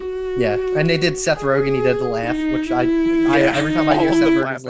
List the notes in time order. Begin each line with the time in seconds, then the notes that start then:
0.00 F#4
1.35 G#4
2.23 D#4
2.66 E4
3.54 D#4
3.98 E4